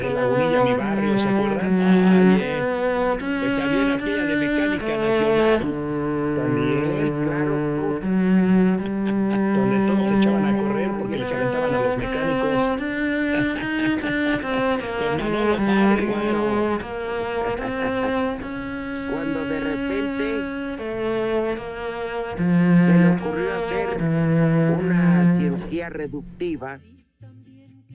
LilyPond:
\new Staff \with { instrumentName = "cello" } { \time 4/4 \tempo 4 = 75 b4 g4 fis4 b4 | cis'4 d'4 a4 d4~ | d2 fis4 g4~ | g2 b4 c'4 |
d'4 dis'8 d'8 c'8 ais8 gis8 g8 | gis4 ais4 c'4 cis'4~ | cis'2 a4 ais4 | f4 ais4 e4 f4 | }